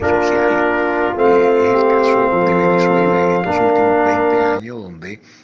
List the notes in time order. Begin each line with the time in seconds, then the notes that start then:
0.00 A#3 D4 F4 A#4
1.15 A3 C4 F5
1.72 G4
2.30 F3 A4
3.44 A#3 D4 A#4